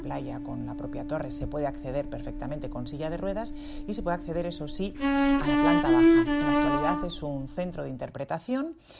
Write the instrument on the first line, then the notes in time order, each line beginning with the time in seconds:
viola
0.00 D4
4.99 C#4
5.45 D4
5.85 E4
6.25 D4